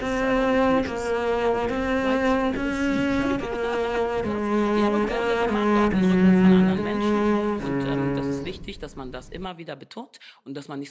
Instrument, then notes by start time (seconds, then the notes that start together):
cello
0.00 C4
0.86 A#3
1.69 C4
2.55 C#4
3.39 A#3
4.24 G#3
5.07 A#3
5.49 G#3
5.93 F#3
6.76 G#3
7.59 C#3